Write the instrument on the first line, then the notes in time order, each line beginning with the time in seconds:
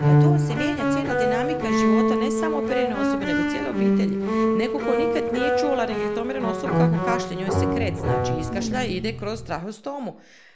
double bass
0.00 D3
0.56 D4
0.78 C#4
1.07 B3
1.61 A3
2.68 B3
2.94 C#4
3.23 D4
3.73 G3
4.26 A3
4.81 A#3
5.35 B3
5.89 G#3
6.41 F#3
6.70 E3
6.95 F#3
7.50 F#2
8.05 B2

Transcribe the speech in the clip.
tu on se mijenja cijela dinamika života ne samo operirane osobe, nego cijele obitelji. Neko ko nikad nije čuo laringektomiranu osobu kako kašlje, njoj se kret, znači iskašlja i mhm. ide kroz trahostomu.